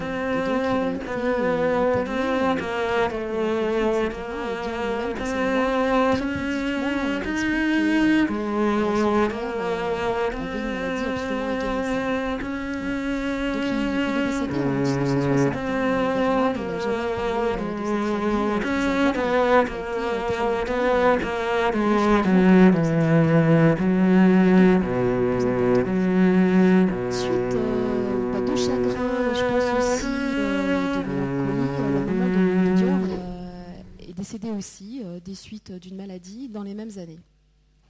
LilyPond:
\new Staff \with { instrumentName = "cello" } { \time 4/4 \tempo 4 = 58 c'4 b4 c'8 ais8 a4 | ais4 c'4 cis'4 dis'4 | gis4 ais4 c'2 | cis'2 cis4 c'4 |
ais4 gis4 cis'8 b8 ais4 | b8 ais8 gis8 fis8 e4 fis4 | b,4 fis4 b,2 | b4 cis'4 cis4 fis4 | }